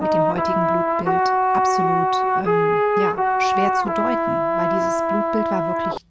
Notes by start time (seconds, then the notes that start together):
0.00 D#4
0.36 E4
1.05 F#4
2.45 G#4
3.16 F#4
3.86 E4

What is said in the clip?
mit dem heutigen Blutbild absolut ähm, ja schwer zu deuten, weil dieses Blutbild war wirklich